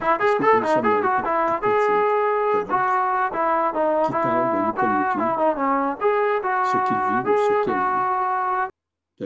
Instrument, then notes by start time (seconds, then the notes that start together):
trombone
0.01 E4
0.19 G#4
0.41 A4
0.62 D#4
0.83 G#4
1.02 F#4
1.25 E4
1.62 G#4
2.70 F#4
3.32 E4
3.74 D#4
4.11 E4
4.77 F#4
5.18 E4
5.38 D#4
5.56 C#4
6.00 G#4
6.43 F#4
7.25 G#4
7.67 F#4